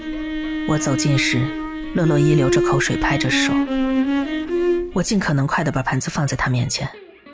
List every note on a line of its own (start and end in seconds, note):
0.00 2.03 D#4
2.03 2.84 F4
2.87 3.28 D#4
3.29 3.66 C#4
3.66 4.05 C4
4.05 4.25 C#4
4.25 4.46 D#4
4.48 4.89 F4